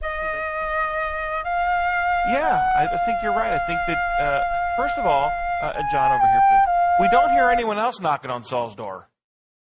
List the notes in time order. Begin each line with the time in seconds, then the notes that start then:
0.01 D#5
1.44 F5
2.40 F#5
2.84 F5
5.73 G#5
6.19 G5
6.66 F5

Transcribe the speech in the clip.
he was inside. Yeah, I, I think you're right. I think that uh, first of all, uh, John over here, please. We don't hear anyone else knocking on Saul's door,